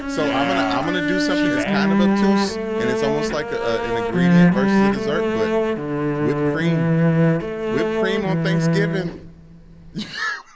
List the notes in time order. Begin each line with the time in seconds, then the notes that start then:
0.00 C#4
0.83 D4
1.66 G3
2.48 A3
3.32 A#3
4.13 F3
4.52 G3
4.94 A3
5.76 D3
6.60 E3
7.40 A3
8.25 E3